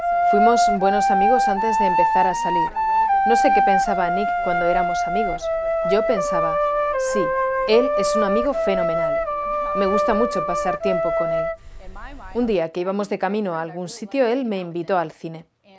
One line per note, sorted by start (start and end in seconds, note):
0.00 0.77 F5
0.79 1.55 G5
1.55 2.30 A5
2.30 2.69 A#5
2.73 3.08 A5
3.08 3.85 G5
3.85 5.39 F5
5.40 6.16 E5
6.16 6.93 D5
6.93 7.70 C5
7.70 8.47 D5
8.52 9.25 E5
9.25 10.79 D5
10.79 11.56 E5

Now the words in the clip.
Fuimos buenos amigos antes de empezar a salir. No sé qué pensaba Nick cuando éramos amigos. Yo pensaba, sí, él es un amigo fenomenal. Me gusta mucho pasar tiempo con él. Un día que íbamos de camino a algún sitio, él me invitó al cine.